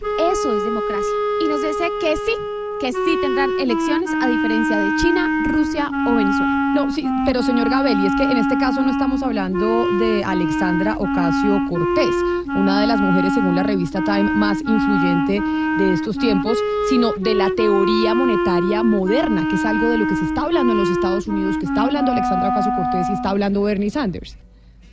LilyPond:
\new Staff \with { instrumentName = "clarinet" } { \time 4/4 \tempo 4 = 82 gis'1 | fis'4 e'8 dis'2~ dis'8 | cis'4. c'8 cis'2~ | cis'4 f'4 dis'4 cis'4 |
f'4 cis'2 dis'4 | cis'4 dis'4 cis'8 gis'4 fis'8 | f'2 dis'2 | f'4 dis'8 cis'8 b2 | }